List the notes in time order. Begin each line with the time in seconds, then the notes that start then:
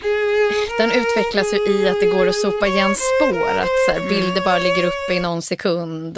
0.02 G#4
0.67 A#4
1.34 G#4
2.63 C#5
2.99 C5
3.32 A#4
3.61 C5
3.94 C#5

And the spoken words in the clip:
den utvecklas ju i att det går att sopa igen spår. Att så här, bilder bara ligger uppe i någon sekund.